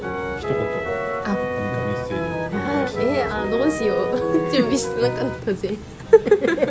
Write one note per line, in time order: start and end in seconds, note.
0.00 0.40 F#3
0.00 0.42 C#4
0.00 0.42 A#4
0.00 0.42 F#5
0.40 0.82 G#3
0.40 0.83 G#4
0.40 0.85 B4
0.40 1.23 E5
0.84 1.26 A#3
0.84 2.09 F#4
0.84 1.26 C#5
1.23 2.51 B4
1.23 2.06 D#5
1.29 1.69 B3
1.69 2.11 B2
2.09 2.52 E3
2.09 2.30 E4
2.09 2.51 G#5
2.30 2.51 D#4
2.51 2.90 F#3
2.51 2.92 C#4
2.51 2.92 A#4
2.51 2.93 F#5
2.90 3.11 G#3
2.90 3.12 B3
2.90 3.32 G#4
2.90 3.34 E5
3.12 3.34 A#3
3.12 3.31 C#4
3.31 3.55 B3
3.31 3.52 D#4
3.31 3.74 F#4
3.31 4.17 D#5
3.56 3.76 A#3
3.56 3.76 C#4
3.76 3.98 G#3
3.76 4.58 B3
3.76 4.60 G#4
3.98 4.18 F#3
4.18 4.60 E3
4.18 4.81 C#5
4.58 5.00 F#3
4.58 4.98 A#3
4.58 5.43 F#4
4.82 5.44 B4
4.98 5.41 B2
4.98 5.40 D#4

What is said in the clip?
一言あ。何かメッセージをえー、あどうしよう。準備してなかったぜ。